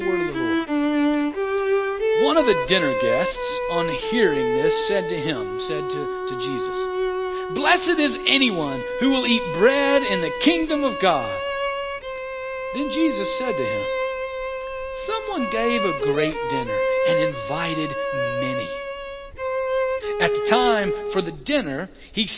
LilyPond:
\new Staff \with { instrumentName = "violin" } { \time 4/4 \tempo 4 = 90 f'8 e'8 d'4 g'4 a'8 b'8 | c''4 b'4 a'2 | fis'1~ | fis'4 b'2. |
cis''2 c''2~ | c''2. cis''4 | gis'16 dis''16 ais'8 c''4 cis''2~ | cis''4 c''4 gis'2 | }